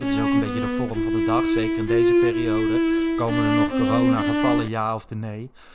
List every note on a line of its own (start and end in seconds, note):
0.01 0.44 C#4
0.44 0.90 B3
0.95 1.87 E4
1.87 2.32 F4
2.32 3.25 E4
3.28 3.69 D4
3.69 4.16 C4
4.17 4.63 D4